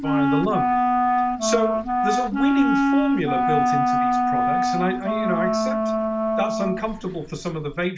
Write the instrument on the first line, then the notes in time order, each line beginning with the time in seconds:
clarinet
0.00 C#4
0.48 B3
1.38 A3
1.83 B3
2.31 C#4
3.23 B3
5.02 A3